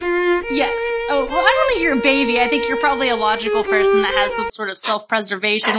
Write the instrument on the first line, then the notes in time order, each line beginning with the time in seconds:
violin
0.01 F4
0.42 A#4
1.29 C5
1.72 A#4
3.43 G#4
3.65 G4
4.09 C5
4.29 A#4